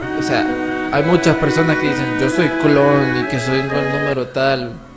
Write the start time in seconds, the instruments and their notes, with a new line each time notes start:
0.00 cello D#4, tuba D#4, trumpet F#4 F#5
0.45 tuba B3
0.92 tuba C#4, cello E4, trumpet B4
1.36 tuba D#4, cello F#4
1.84 tuba B3, cello D#4
2.30 tuba E4, cello E4, trumpet G#5
2.77 tuba D#4, cello F#4
3.21 tuba C#4, cello G#4, trumpet E5
3.68 tuba B3, trumpet D#5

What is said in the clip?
o sea hay muchas personas que dicen yo soy clon y que soy el número tal